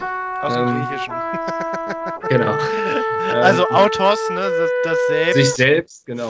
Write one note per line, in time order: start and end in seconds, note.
0.00 1.09 F#4
1.09 2.20 E4
2.21 4.42 A4
4.42 5.54 B4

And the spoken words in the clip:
Aus dem ähm, Griechischen. genau. Also ähm, Autos, ne, das, das, selbst. Sich selbst, genau.